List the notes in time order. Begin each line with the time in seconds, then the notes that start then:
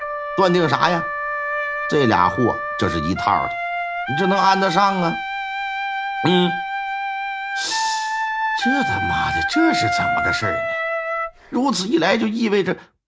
0.00 D5
3.15 F5
4.06 G5
7.69 A5
8.60 G5
9.52 F5
10.41 E5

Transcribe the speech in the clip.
断定啥呀？这俩货这是一套的，你这能安得上啊？嗯，这他妈的这是怎么个事儿呢？如此一来就意味着